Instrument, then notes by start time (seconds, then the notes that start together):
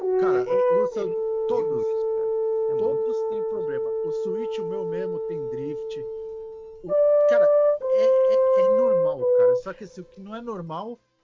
horn
0.00 F#4
0.46 B4
0.92 A4
6.88 D5
7.80 C5
9.18 B4